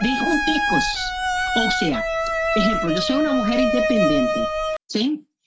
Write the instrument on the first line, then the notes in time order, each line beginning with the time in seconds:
violin
0.00 G#5
0.95 F#5
1.93 E5
2.87 D#5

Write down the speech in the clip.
vem junticos. Ou seja, exemplo, eu sou uma mulher independente, sim?